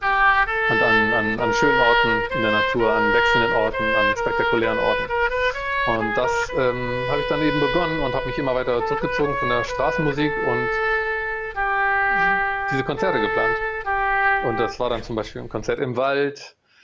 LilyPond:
\new Staff \with { instrumentName = "oboe" } { \time 4/4 \tempo 4 = 130 g'4 a'2 ais'4~ | ais'4 c''4 ais'2 | c''4 ais'4 b'4 ais'8 b'8 | cis''4 gis'8 ais'8 b'2~ |
b'2. a'8 b'8 | cis''4 b'4 a'2~ | a'4 g'2. | a'2 g'2 | }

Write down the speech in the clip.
Und an, an, an schönen Orten in der Natur, an wechselnden Orten, an spektakulären Orten. Und das ähm, habe ich dann eben begonnen und habe mich immer weiter zurückgezogen von der Straßenmusik und diese Konzerte geplant. Und das war dann zum Beispiel ein Konzert im Wald,